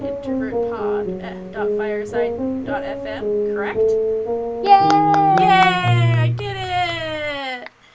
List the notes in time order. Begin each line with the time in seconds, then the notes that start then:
0.00 C#4
0.24 C4
0.51 A#3
0.78 G#3
1.04 F#3
1.55 G#3
2.12 A#3
2.37 C4
2.66 C#4
3.19 G#3
3.74 A3
4.26 A#3
4.80 D#3
5.32 F3
5.83 A#2